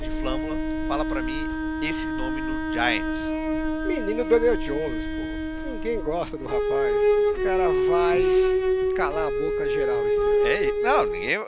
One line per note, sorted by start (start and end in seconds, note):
0.00 6.48 D#4
6.48 7.35 G#4
7.36 9.10 F#4
9.11 11.28 G#4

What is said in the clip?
de flâmula. Fala para mim esse nome no Giants. Menino Daniel Jones, pô. Ninguém gosta do rapaz. O cara vai calar a boca geral esse ano. É, não, ninguém,